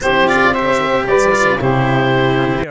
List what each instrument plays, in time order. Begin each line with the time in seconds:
0.01 tuba C4, cello E4, saxophone G4, oboe C5
0.27 cello F4, oboe D5
0.51 cello G4, saxophone C5, oboe E5
1.06 tuba G3, saxophone B4, oboe D5
1.32 cello F4
1.60 tuba C3, cello E4, saxophone G4, oboe C5